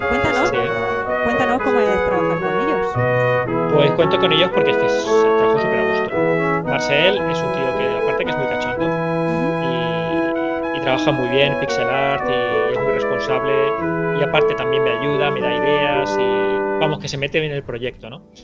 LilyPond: <<
  \new Staff \with { instrumentName = "trumpet" } { \time 4/4 \tempo 4 = 113 f''4 fis''4 dis''4 b'8 fis''8 | cis''4. dis''4 gis'4 a'8~ | a'8 b'4 cis''4 dis''4 e''8~ | e''8 fis''4 gis''2 fis''8~ |
fis''8 gis''2. fis''8 | gis''2 fis''8 e''8 d''4 | e''8 d''8 cis''4 b'4 cis''4~ | cis''4 d''4 b'2 | }
  \new Staff \with { instrumentName = "horn" } { \time 4/4 cis''2 dis''8 cis''8 b'4~ | b'8 ais'4 b'4 b4 fis'8~ | fis'8 e'2 fis'4 gis'8~ | gis'8 b'2.~ b'8~ |
b'1~ | b'4 cis''2 b'4~ | b'4 a'4 gis'4 a'4~ | a'2 g'2 | }
  \new Staff \with { instrumentName = "trombone" } { \time 4/4 gis'4 fis'2 gis'4~ | gis'8 fis'2 e'8 dis'8 cis'8~ | cis'8 b4 a2 b8 | cis'8 dis'4 e'2 dis'8~ |
dis'8 e'2.~ e'8~ | e'2 fis'2 | e'1~ | e'4 d'2. | }
  \new Staff \with { instrumentName = "tuba" } { \time 4/4 cis'8 b8 ais4 b8 ais8 gis8 fis8 | e8 fis4 b,4 e4 fis8~ | fis8 gis4 a4 fis4 e8~ | e8 b4 e8 fis8 gis8 a8 b8~ |
b8 e2~ e8 e'4~ | e'8 dis'8 cis'8 b8 ais4 b8 a8 | gis4 a4 e4 a4~ | a8 g8 fis4 g2 | }
>>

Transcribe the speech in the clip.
Cuéntanos, sonora cuéntanos cómo es trabajar con ellos. Pues cuento con ellos porque es que trabajo súper a gusto. Marcel es un tío que, aparte que es muy cachondo, y, y trabaja muy bien, pixel art, y, y es muy responsable. Y aparte también me ayuda, me da ideas y vamos, que se mete en el proyecto, ¿no?